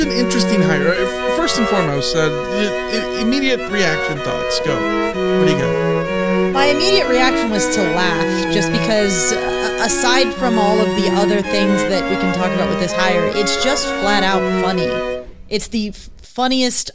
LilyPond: <<
  \new Staff \with { instrumentName = "violin" } { \time 4/4 \tempo 4 = 126 cis''2 dis''4 e''4 | dis''2.~ dis''8 e''16 fis''16~ | fis''8. dis''4 e''4 dis''4 cis''16~ | cis''4.~ cis''16 dis''4 e''4 fis''16~ |
fis''8. gis''2 fis''4 gis''16~ | gis''4.~ gis''16 ais''2~ ais''16 | gis''8 fis''8 f''4 dis''2 | f''4 fis''4 e''4 dis''4 | }
  \new Staff \with { instrumentName = "violin" } { \time 4/4 ais'2 b'4 cis''4 | b'2.~ b'8. cis''16~ | cis''8. b'4. ais'8 b'4~ b'16~ | b'8. ais'4 b'4. ais'8 b'16~ |
b'2~ b'16 cis''8 dis''4~ dis''16~ | dis''8. cis''2.~ cis''16 | c''4 cis''2 c''4 | cis''2 b'8 ais'8 b'4 | }
  \new Staff \with { instrumentName = "viola" } { \time 4/4 fis'2. g'4 | fis'1~ | fis'4.~ fis'16 e'4 fis'4 gis'16~ | gis'8. fis'2 e'4 dis'16~ |
dis'8. e'2 fis'4~ fis'16~ | fis'8. f'4 fis'4~ fis'16 f'4 | dis'4 cis'4 ais'4 gis'4~ | gis'4 cis'4 fis'2 | }
  \new Staff \with { instrumentName = "cello" } { \time 4/4 fis2 b4 ais4 | b2.~ b8. ais16~ | ais8. b8 ais8 gis4 fis4 e16~ | e8. fis4 b,4 cis'4 b16~ |
b16 a8 gis8 fis8 e4 b4~ b16~ | b8. cis'4 fis2~ fis16 | gis4 ais4 g4 gis4 | cis'8 b8 ais8 gis8 fis4 b4 | }
>>